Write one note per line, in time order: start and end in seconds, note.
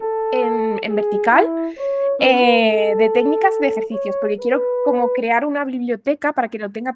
0.00 0.86 A4
0.86 1.30 G#4
1.31 1.75 E4
1.76 2.19 C#5
2.19 2.63 B4
2.63 3.90 A4
3.90 4.34 C#5
4.38 5.25 B4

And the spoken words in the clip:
en, en vertical. Eh, de técnicas de ejercicios, porque quiero como crear una biblioteca para que lo tenga